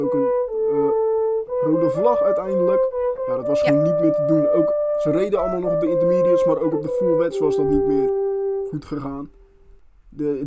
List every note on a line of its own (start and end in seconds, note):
0.00 0.47 B4
0.47 1.45 A4
1.48 1.71 B4
1.71 1.94 C5
1.94 2.43 D5
2.44 2.91 C5
2.91 3.16 B4
3.16 3.40 C5
3.41 5.34 D5
5.34 5.59 E5
5.63 5.86 D5
5.86 6.59 C5
6.60 6.71 B4
6.71 6.84 A4
6.84 7.30 B4
7.30 8.76 G4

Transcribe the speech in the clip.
ook een eh, rode vlag uiteindelijk. Ja, dat was Ja. gewoon niet meer te doen. Ook, ze reden allemaal nog op de intermediates, maar ook op de full wets was dat niet meer goed gegaan. De,